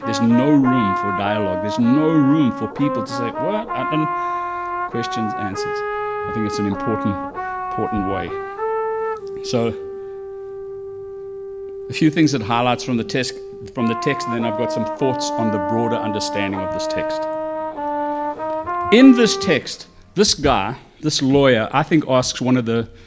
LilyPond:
\new Staff \with { instrumentName = "trombone" } { \time 4/4 \tempo 4 = 98 cis'8 dis'8 f'4 dis'4 cis'4~ | cis'8 c'8 cis'8 dis'8 f'2 | fis'4 gis'2 cis'4 | fis'4. g'8 a'4 g'4~ |
g'1~ | g'2~ g'8 f'4 dis'8~ | dis'8 d'2~ d'8 dis'4~ | dis'4 d'4 dis'8 f'8 g'4 | }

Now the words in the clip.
There's no room for dialogue. There's no room for people to say, what? And questions, answers. I think it's an important, important way. So, a few things that highlights from the text, from the text, and then I've got some thoughts on the broader understanding of this text. In this text, this guy, this lawyer, I think asks one of the,